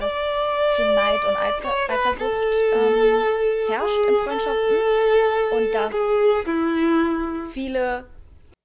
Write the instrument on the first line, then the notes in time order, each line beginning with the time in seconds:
violin
0.00 D5
1.63 C#5
1.88 B4
2.19 A4
3.78 G#4
4.29 A4
5.91 G#4
6.45 E4